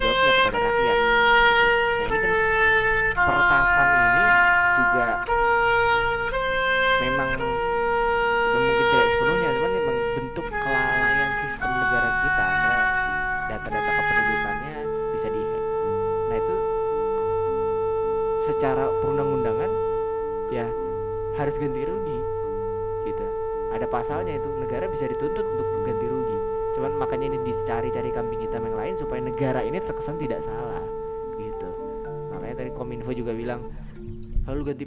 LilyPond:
\new Staff \with { instrumentName = "oboe" } { \time 4/4 \tempo 4 = 57 c''8 ais'4. a'4 f'4~ | f'4 ais'4 c''4 ais'4~ | ais'2 gis'4 fis'4~ | fis'4 gis'4 a'2~ |
a'1~ | a'1~ | a'1~ | a'1 | }